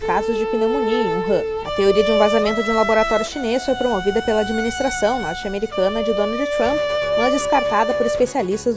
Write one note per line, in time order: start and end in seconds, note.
0.01 1.65 A4
1.65 2.45 D5
2.45 3.27 E5
3.31 5.71 F#5
5.71 8.18 D5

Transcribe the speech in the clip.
casos de pneumonia em Wuhan. A teoria de um vazamento de um laboratório chinês foi promovida pela administração norte-americana de Donald Trump, mas descartada por especialistas